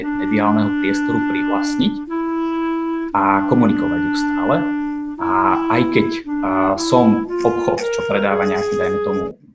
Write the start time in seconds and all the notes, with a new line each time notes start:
0.00 D4
2.07 E4
3.12 D4
5.17 E4
6.24 D4
6.74 E4
7.26 F4
7.77 A#4
8.28 G#4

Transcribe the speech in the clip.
mediálneho priestoru privlastniť a komunikovať ju stále. A aj keď som obchod, čo predáva nejaké, dajme tomu,